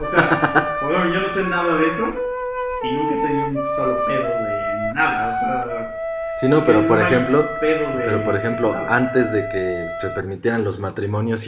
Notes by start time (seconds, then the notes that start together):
0.01 D5
1.41 C#5
2.14 B4
2.80 A4
3.54 D5
4.22 E5
4.94 F#5
5.67 E5